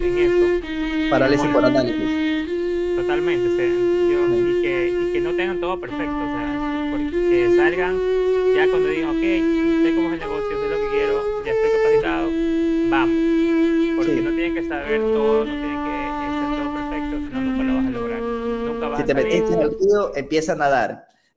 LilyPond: \new Staff \with { instrumentName = "viola" } { \time 4/4 \tempo 4 = 97 f'4 dis'4 d'4 dis'4 | f'1~ | f'4. d'2 f'8~ | f'8 fis'2 e'4.~ |
e'8 gis'2 a'4 e'8~ | e'1 | a4 d'2. | c'4 ais2 a4 | }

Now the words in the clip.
en eso. Parálisis por análisis. Totalmente, yo, y, que, y que no tengan todo perfecto, o sea, que, porque salgan ya cuando digan, ok, sé cómo es el negocio, sé lo que quiero, ya estoy capacitado, vamos. Porque no tienen que saber todo, no tienen que eh, ser todo perfecto, si no, nunca lo vas a lograr. Nunca vas si te metiste en el río, empieza a nadar.